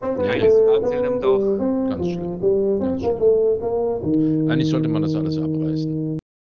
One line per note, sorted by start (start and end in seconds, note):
0.02 0.17 C4
0.17 0.37 B3
0.40 0.80 A3
0.82 1.22 B3
1.22 1.59 G3
1.59 1.99 C4
1.99 2.39 F3
2.41 2.79 G3
2.79 2.99 C4
3.02 3.19 A#3
3.19 3.59 A3
3.61 4.01 A#3
4.02 6.19 D#3